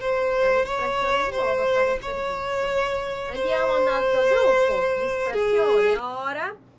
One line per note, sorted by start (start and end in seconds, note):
0.00 0.65 C5
0.65 1.32 C#5
1.32 1.98 C5
2.02 3.34 C#5
3.34 5.32 C5
5.32 5.99 G#4